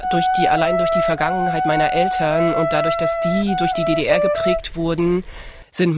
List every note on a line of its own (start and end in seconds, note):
0.00 0.57 F#5
0.57 1.14 E5
1.15 2.28 F#5
2.28 3.44 E5
3.45 3.72 F#5
3.72 4.01 E5
4.06 4.33 D5
4.33 4.62 E5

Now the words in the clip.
durch die, allein durch die Vergangenheit meiner Eltern und dadurch, dass die durch die DDR geprägt wurden, sind